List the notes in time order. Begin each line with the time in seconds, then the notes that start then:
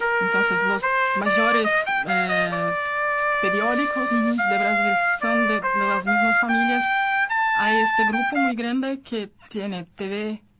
0.00 A#4
0.81 C5
1.24 D5
1.63 D#5
1.86 G5
2.08 F5
2.28 D#5
2.51 D5
4.37 F5
5.20 D5
5.62 C5
6.06 F5
6.48 G5
7.29 A5
8.12 G5
8.34 F5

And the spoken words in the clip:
entonces los mayores eh, periódicos de Brasil son de, de las mismas familias. Hay este grupo muy grande que tiene TV,